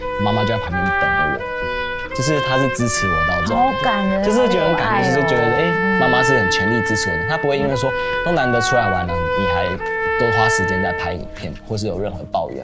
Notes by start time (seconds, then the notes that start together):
0.00 B4
0.71 G4
1.38 B4
2.10 C5
2.78 D5
3.48 C5
4.21 B4
4.89 A4
7.70 B4
8.38 F#4
9.07 B4
9.79 A4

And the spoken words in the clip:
我妈妈就在旁边等我，就是她是支持我到这种，好感人，就是觉得很感动，就是觉得哎，妈妈是很全力支持我的，她不会因为说都难得出来玩了，你还。多花时间在拍影片，或是有任何抱怨。